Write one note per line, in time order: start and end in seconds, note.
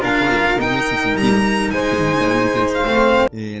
0.00 0.56 D4
0.00 0.57 F4
0.00 1.72 A#4
0.00 0.60 F5
0.56 1.13 D#4
0.56 2.84 D#4
0.56 1.16 G5
1.14 1.71 G3
1.14 1.70 A#5
1.70 2.85 G#3
1.70 3.28 C5
1.70 2.70 G#5
2.73 3.28 F5
2.84 3.28 A3
2.84 3.27 C4